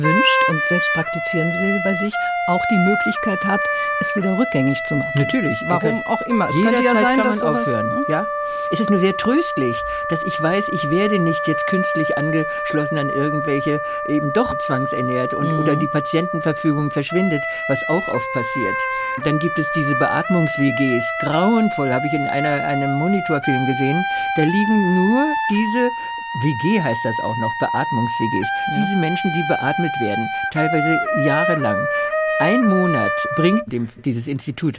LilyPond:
\new Staff \with { instrumentName = "trumpet" } { \time 4/4 \tempo 4 = 57 c''8 d''8 e''4 f''4 d''4 | e''2 c''4 d''4~ | d''1~ | d''1~ |
d''16 e''4 c''4 d''4 e''8.~ | e''16 f''2 g''4 a''8.~ | a''16 ais''2~ ais''8. g''4~ | g''4 f''8 dis''8 d''8 dis''8 d''4 | }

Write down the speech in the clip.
wünscht und selbst praktizieren will bei sich, auch die Möglichkeit hat, es wieder rückgängig zu machen. Natürlich. Warum auch immer. Es könnte ja sein, kann dass man sowas, aufhören. Hm? Ja. Es ist nur sehr tröstlich, dass ich weiß, ich werde nicht jetzt künstlich angeschlossen an irgendwelche eben doch zwangsernährt und mhm. oder die Patientenverfügung verschwindet, was auch oft passiert. Dann gibt es diese Beatmungs-WGs. Grauenvoll habe ich in einer, einem Monitorfilm gesehen. Da liegen nur diese WG heißt das auch noch, Beatmungs-WGs. Ja. Diese Menschen, die beatmet werden, teilweise jahrelang ein Monat bringt dem, dieses Institut